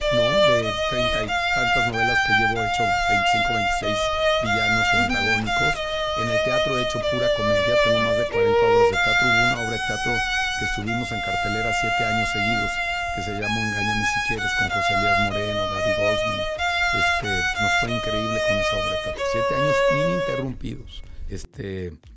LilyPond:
\new Staff \with { instrumentName = "violin" } { \time 4/4 \tempo 4 = 94 d''4 dis''4 f''4 g''4 | f''2 dis''4 f''4 | g''8 f''8 dis''2 d''4~ | d''4 ais'4 f''4 fis''4~ |
fis''4 f''2.~ | f''4 gis''4. fis''8 f''4 | dis''2 f''4 fis''8 f''8 | dis''2 cis''2 | }